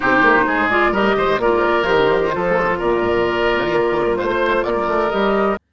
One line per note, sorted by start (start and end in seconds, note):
0.00 0.21 C4
0.00 0.70 D#4
0.00 0.44 G4
0.00 0.69 C5
0.21 0.44 A#3
0.47 0.91 G#3
0.47 0.92 G#4
0.69 0.93 F4
0.69 0.93 D5
0.91 1.15 G3
0.91 1.40 G4
0.91 1.15 A#4
0.91 1.39 D#5
1.16 1.38 G#3
1.16 1.41 C5
1.38 1.84 A#3
1.38 1.84 F4
1.38 2.34 A#4
1.38 1.84 D5
1.84 2.34 D#3
1.84 2.31 G4
1.84 2.77 C5
2.32 2.80 F3
2.32 5.10 F4
2.32 2.78 A4
2.78 3.72 A#2
2.78 4.18 A#4
2.78 4.16 D5
3.72 4.19 A#3
4.16 4.65 A3
4.16 4.63 C5
4.16 4.65 C5
4.63 4.87 A#3
4.63 5.57 A#4
4.63 5.09 D5
4.87 5.11 A3
5.09 5.57 G3
5.09 5.56 G4
5.09 5.56 D#5